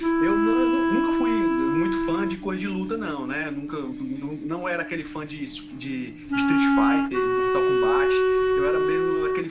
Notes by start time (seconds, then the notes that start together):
0.00 E4
2.35 D4
6.28 C#4
7.11 F#4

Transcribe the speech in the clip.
Eu, não, eu nunca fui muito fã de coisa de luta, não, né? Nunca, não, não era aquele fã de, de Street Fighter, Mortal Kombat. Eu era mesmo aquele